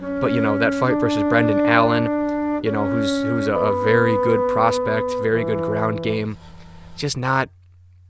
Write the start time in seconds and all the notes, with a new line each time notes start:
0.00 C#4
0.86 D4
2.64 C#4
3.51 B3
5.32 E3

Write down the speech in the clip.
But you know that fight versus Brendan Allen, you know who's who's a, a very good prospect, very good ground game, just not.